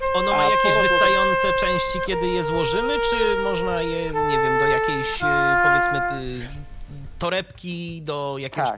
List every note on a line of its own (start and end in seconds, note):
0.00 2.07 C5
2.11 4.13 A#4
4.13 5.16 A4
5.20 6.23 F4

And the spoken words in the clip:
Ono ma A jakieś wystające części, kiedy je złożymy, czy można je, nie wiem, do jakiejś y, powiedzmy y, torebki, do jakiegoś tak.